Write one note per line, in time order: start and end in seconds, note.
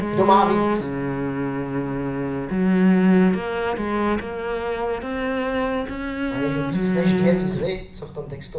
0.00 0.80 G#3
0.80 2.49 C#3
2.50 3.34 F#3
3.34 3.76 A#3
3.76 4.19 G#3
4.19 5.02 A#3
5.02 5.86 C4
5.88 6.73 C#4
6.73 7.57 F#3